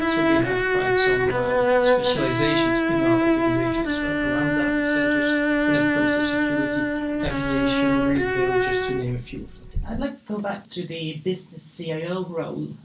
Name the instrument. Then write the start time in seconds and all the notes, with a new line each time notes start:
cello
0.00 E4
0.43 F#4
1.31 B3
2.16 E4
3.84 D4
7.29 C#4
8.16 F#4